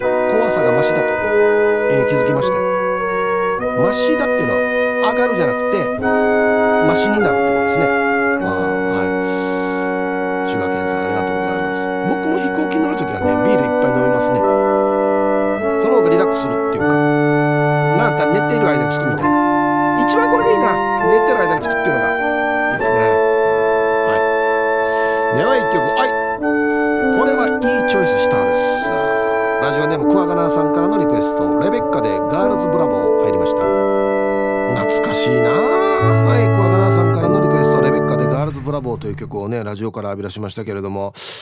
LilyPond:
<<
  \new Staff \with { instrumentName = "trumpet" } { \time 4/4 \tempo 4 = 50 b'2 cis''4 dis''4~ | dis''4 fis''4 f''4 fis''4~ | fis''1 | e''2 fis''2 |
a''4 ais''8 a''8 g''4 a''4~ | a''2 fis''4 g''4~ | g''4 fis''2. | e''2. d''4 | }
  \new Staff \with { instrumentName = "horn" } { \time 4/4 fis'4 gis'8 b'4 ais'8 b'4~ | b'4 gis'2 ais'4~ | ais'2. b'4~ | b'4 a'2. |
d''2. cis''4~ | cis''2 a'4 b'4 | a'2. b'4~ | b'4 a'4. g'8 fis'4 | }
  \new Staff \with { instrumentName = "trombone" } { \time 4/4 dis'2 fis'2~ | fis'4 dis'4 cis'2~ | cis'2. d'4~ | d'4 cis'4 d'2 |
f'2 e'8 d'8 e'4~ | e'2 d'2 | e'4 d'2.~ | d'2 cis'4 a4 | }
  \new Staff \with { instrumentName = "tuba" } { \time 4/4 b8 ais8 gis4 fis4 b4~ | b4 c'4 cis'4 fis4~ | fis2. b4 | g4 a4 d2 |
d'4 g8 a8 ais4 a4~ | a2 d'8 c'8 b4 | cis'4 d'4. cis'8 b8 a8 | g4 a4 a,4 d4 | }
>>